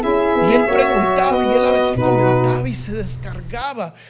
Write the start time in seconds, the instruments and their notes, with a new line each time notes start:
0.00 tuba C#4, saxophone E4, flute G#4, violin E5
0.34 tuba B3
0.66 tuba A#3, saxophone F#4, flute C#5
0.98 tuba F#3
1.29 tuba B3, flute B4, violin D#5
1.95 tuba B2, saxophone D#4, flute F#4, violin B4